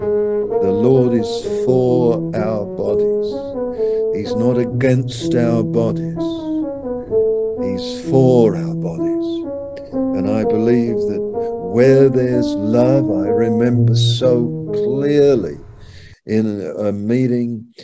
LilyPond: \new Staff \with { instrumentName = "tuba" } { \time 4/4 \tempo 4 = 127 gis4 ais4 b8 ais8 gis8 fis8 | e4 fis4 gis4 cis'8 b8 | a4 b4 b,4 e4~ | e4 e'8 dis'8 cis'8 b8 a4 |
b4 e2 e'4 | cis'4 c'4 ais4 gis4 | ais4 c'4 d'4 dis'4 | ais4 ais,4 dis4 gis4 | }